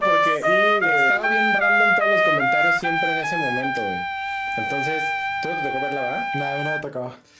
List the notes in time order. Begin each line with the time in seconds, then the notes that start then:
0.00 D5
0.42 D#5
0.80 F5
1.22 G5
1.60 F5
2.00 D#5
2.39 F5
2.83 G5
3.22 G#5
3.63 G5